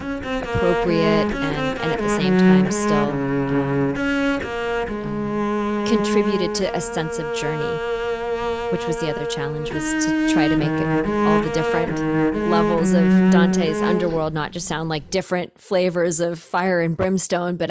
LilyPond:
\new Staff \with { instrumentName = "cello" } { \time 4/4 \tempo 4 = 136 cis'8 c'8 ais4 gis4 cis'8 c'8 | ais8 gis8 fis4 gis4 cis4~ | cis4 cis'4 ais4 gis4~ | gis2. ais4~ |
ais1~ | ais2 dis'2 | dis4 gis4 ais4 dis4 | gis4 fis2 gis4 | }